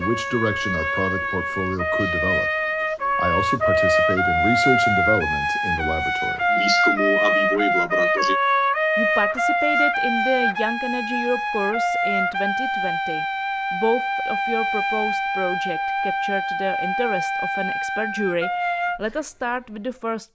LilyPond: \new Staff \with { instrumentName = "trumpet" } { \time 4/4 \tempo 4 = 101 cis''2. dis''4~ | dis''4 cis''4 dis''4 f''4~ | f''8. gis''4 fis''4 f''4 dis''16~ | dis''8. f''8 dis''8 cis''4 dis''4 f''16~ |
f''8. g''4 gis''2 f''16~ | f''8. g''2.~ g''16~ | g''1~ | g''2. f''4 | }